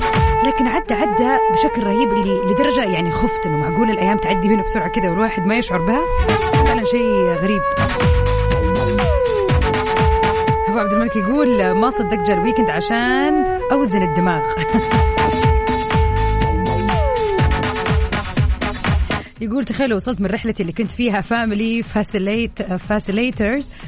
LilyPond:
\new Staff \with { instrumentName = "flute" } { \time 4/4 \tempo 4 = 106 a'4. gis'8 a'4 ais'4 | b'4 a'2.~ | a'2 b'4 a'4 | b'4 cis''4 b'2~ |
b'4 a'2 d''8 cis''8 | b'8 a'8 gis'4 a'8 gis'8 fis'4 | b'8 a'2.~ a'8~ | a'1 | }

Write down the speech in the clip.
لكن عدى عدى بشكل رهيب اللي لدرجة يعني خفت إنه معقول الأيام تعدي بينا بسرعة كذا والواحد ما يشعر بها. فعلا شيء غريب. أبو عبد الملك يقول ما صدقت جا ال weekend عشان أوزن الدماغ. يقول تخيل وصلت من رحلتي اللي كنت فيها family facilitate facilitators